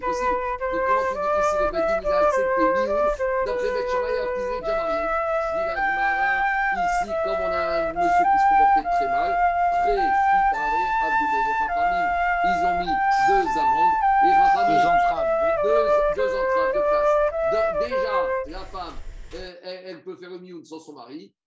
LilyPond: \new Staff \with { instrumentName = "flute" } { \time 4/4 \tempo 4 = 104 b'4 c''4 d''4 e''8 d''8 | c''4 d''8 c''8 b'2 | e''2 g''4.~ g''16 f''16~ | f''16 e''4. f''8 g''4 f''8.~ |
f''4~ f''16 g''4 a''4.~ a''16~ | a''16 f''2 g''4 a''8.~ | a''16 g''4 f''4 e''8. d''4 | c''4 d''4 e''8. d''16 c''4 | }